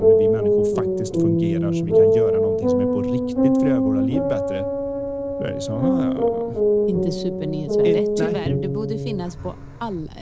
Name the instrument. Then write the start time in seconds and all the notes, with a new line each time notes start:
tuba
0.00 A3
0.38 G#3
0.73 F#3
1.13 E3
1.90 A3
2.61 B3
3.35 C4
4.12 C#4
5.80 C4
6.18 A#3
6.55 G#3
6.94 F#3
7.67 G#3
8.45 C#3